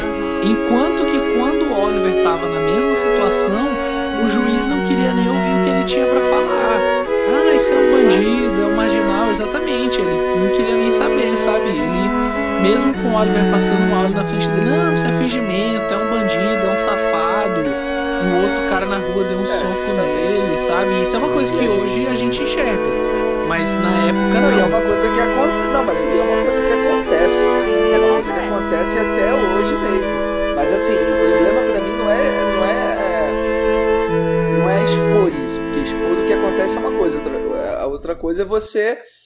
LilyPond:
<<
  \new Staff \with { instrumentName = "violin" } { \time 4/4 \tempo 4 = 51 cis''4. dis''8 e''4 fis''4~ | fis''8 e''8 dis''8 cis''8 b'4 cis''4 | dis''2 e''4 fis''4 | gis''4 e''2 fis''4 |
dis''2. b'4 | e''8 fis''8 e''4 c''4 d''4 | e''4. d''8 c''4 d''4 | c''4 b'4 a'2 | }
  \new Staff \with { instrumentName = "violin" } { \time 4/4 gis'2 cis''2 | ais'4 b'8 ais'8 gis'4. ais'8 | b'2. a'4 | gis'4 cis''2. |
b'2. fis'4 | b'2~ b'8 a'8 gis'8 a'8 | b'2 a'4 b'4 | a'4. gis'8 e'2 | }
  \new Staff \with { instrumentName = "viola" } { \time 4/4 e'4. fis'8 gis'4 cis'4 | fis'2 gis'8 fis'8 e'4 | fis'2 b8 cis'8 dis'4 | e'2. cis'4 |
fis'2. dis'4 | e'2. f'4 | e'1~ | e'2 c'2 | }
  \new Staff \with { instrumentName = "cello" } { \time 4/4 cis'2~ cis'8 b8 ais8 gis8 | fis4 b4 e'8 dis'8 cis'4 | b4 a4 gis4 fis4 | e4 a2 ais4 |
b2 b,4 a4 | g4 gis4 a8 c'8 b8 a8 | gis2 a4 gis4 | a4 e4 a2 | }
>>